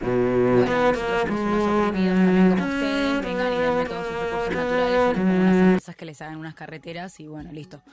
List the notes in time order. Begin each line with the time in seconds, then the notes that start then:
0.02 B2
0.67 B3
0.94 A#3
1.28 G#3
1.93 F#3
2.59 C#4
3.23 B3
3.86 A#3
4.54 B3
5.15 F#3